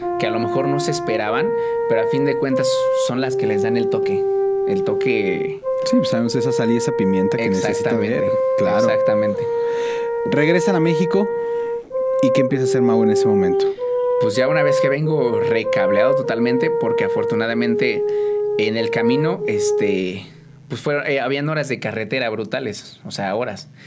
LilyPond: \new Staff \with { instrumentName = "horn" } { \time 4/4 \tempo 4 = 96 f'2 ais'2 | c''4 g'2.~ | g'4 c''4 ais'2~ | ais'4 c''2 ais'4~ |
ais'2. c''4 | g'2 b'4 c''4 | ais'4 c''4 ais'2 | gis'2 ais'4 gis'4 | }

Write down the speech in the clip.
que a lo mejor no se esperaban, pero a fin de cuentas son las que les dan el toque. El toque. Sí, pues sabemos esa sal y esa pimienta que necesita ver. Claro. Exactamente. Regresan a México y ¿qué empieza a hacer Mau en ese momento? Pues ya una vez que vengo recableado totalmente, porque afortunadamente en el camino, este pues fueron, eh, habían horas de carretera brutales, o sea, horas